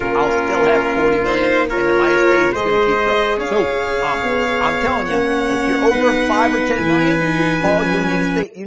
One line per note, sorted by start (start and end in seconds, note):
0.00 2.51 A#3
0.00 1.25 C#4
0.00 1.68 F4
0.00 1.24 A#4
1.24 1.69 D#4
1.24 1.66 C5
1.69 2.55 F4
1.69 2.52 A#4
1.69 2.54 C#5
2.52 3.36 G#3
2.52 5.09 G#4
2.52 3.36 C5
2.52 3.39 D#5
3.36 4.21 C#4
3.36 5.89 C#5
3.36 5.04 F5
4.23 5.07 B3
5.04 5.92 A#3
5.04 5.91 C#4
5.04 6.73 F#5
5.89 6.77 B3
5.89 6.76 D#4
5.89 8.43 B4
6.75 7.61 E3
6.75 7.19 E4
6.75 8.43 G#5
7.19 7.60 D#4
7.60 8.43 F3
7.60 8.43 C#4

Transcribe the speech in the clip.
I'll still have 40 million and my estate is going to keep growing. So, um, I'm telling you, if you're over five or 10 million, Paul, you'll need estate, you